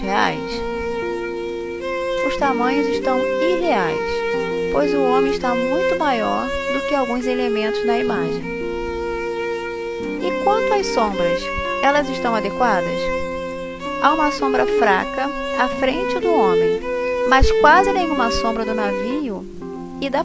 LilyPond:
\new Staff \with { instrumentName = "violin" } { \time 4/4 \tempo 4 = 100 ais'2. c''4 | ais'4 c''4 ais'2 | gis'4 c''4 cis''2 | gis'2 ais'2~ |
ais'4 c''4 ais'8 c''8 cis''4 | c''2. cis''4 | gis'4 cis''4. b'8 a'4 | b'4 a'8 b'8 cis''4 b'4 | }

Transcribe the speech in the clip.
reais? Os tamanhos estão irreais, pois o homem está muito maior do que alguns elementos na imagem. E quanto às sombras, elas estão adequadas? Há uma sombra fraca à frente do homem, mas quase nenhuma sombra do navio e da